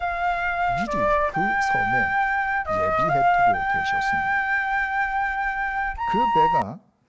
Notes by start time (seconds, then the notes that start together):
0.00 F5
0.86 D5
1.33 G5
2.65 D#5
3.09 F5
3.53 G5
5.97 A#5